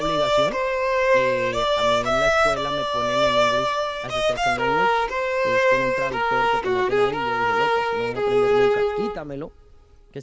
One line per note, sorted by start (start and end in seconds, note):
0.00 0.51 D5
0.51 1.53 C5
1.53 2.03 D5
2.05 2.55 E5
2.55 4.08 D5
4.09 4.35 D#5
4.36 4.57 F5
4.57 5.08 A#4
5.09 6.11 C5
6.12 6.63 A#4
6.64 6.89 F#4
6.89 7.12 G#4
7.12 8.14 A#4
8.14 9.16 G#4